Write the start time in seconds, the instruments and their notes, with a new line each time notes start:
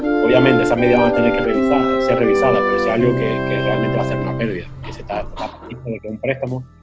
0.00 tuba D4, horn F4 A4, oboe F5
0.75 tuba B3, horn D4 G4, oboe G5
1.12 oboe F5
1.47 horn C4, oboe E5
1.53 tuba C4
2.22 tuba G3, horn B3, oboe D5
2.61 horn F4
2.98 tuba C3, horn G3 E4, oboe C5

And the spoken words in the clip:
Obviamente esas medidas van a tener que revisar, ser revisadas, pero es algo que, que, realmente va a ser una pérdida, que se está, de que un préstamo